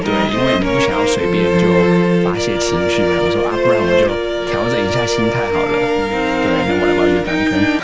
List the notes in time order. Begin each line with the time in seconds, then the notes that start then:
0.00 G3 D#4 A#4 D#5
0.32 A3 C4 C5
0.60 A#3 C#4 A#4 C#5
0.88 D#4 C5
1.18 F3 F4 A4
2.34 A#3 A#4 D5
3.50 A3 C5
4.07 A#3 A#4 D5
5.51 D4 F5
6.10 C4 D#4
6.67 D4 F4
7.24 D#4 G5
7.53 D4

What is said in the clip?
对，因为你不想要随便就发泄情绪，然后说啊，不然我就调整一下心态好了。嗯，对。那 What about you, Duncan？